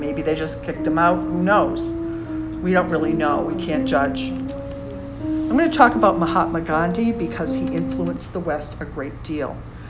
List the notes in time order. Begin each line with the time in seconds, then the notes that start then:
0.00 C#4
0.75 D#4
1.50 E4
2.25 D#4
2.97 E4
3.72 C4
4.44 C#4
5.19 D#4
5.92 E4
6.69 A#3
7.44 C4